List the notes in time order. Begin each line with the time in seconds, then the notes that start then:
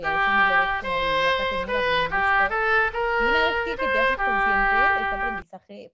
0.03 G4
0.83 C5
1.67 B4
2.10 G4
2.49 A4
2.93 A#4
3.78 C5
4.17 G4